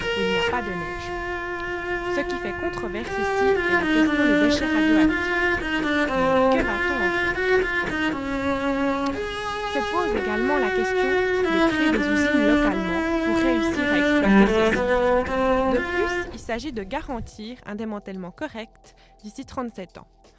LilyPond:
\new Staff \with { instrumentName = "cello" } { \time 4/4 \tempo 4 = 118 ais'4 f'2.~ | f'2 g'4 f'8 dis'8 | d'4 dis'4 f'4 dis'8 d'8 | c'4 f'4. fis'8 f'8 dis'8 |
cis'2 gis'2 | fis'2~ fis'8 e'8 dis'8 d'8~ | d'4 e'2 d'4 | g8 a8 b4 c'4 f'4 | }